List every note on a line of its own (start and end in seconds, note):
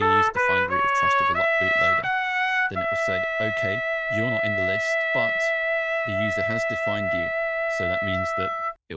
0.00 0.34 A4
0.35 0.69 B4
0.69 1.34 C#5
1.34 2.02 E5
2.03 2.70 F#5
2.74 8.76 E5